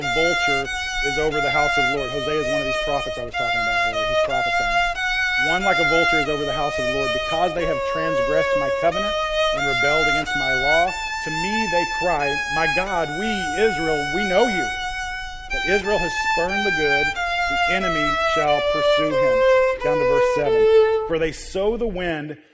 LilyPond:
\new Staff \with { instrumentName = "violin" } { \time 4/4 \tempo 4 = 91 f''4 fis''4 f''4 dis''4~ | dis''4 f''4 dis''8 f''4 fis''8~ | fis''8 f''4 dis''2 cis''8~ | cis''4. dis''4 f''4 fis''8~ |
fis''8 a''2 gis''4 fis''8~ | fis''2.~ fis''8 g''8 | a''4 g''4 f''4 e''4 | d''4 c''4 b'4 a'4 | }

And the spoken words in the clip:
vulture is over the house of the Lord. Hosea is one of these prophets I was talking about earlier. He's prophesying. One like a vulture is over the house of the Lord. Because they have transgressed my covenant and rebelled against my law, to me they cry, My God, we, Israel, we know you. But Israel has spurned the good, the enemy shall pursue him. Down to verse 7. For they sow the wind,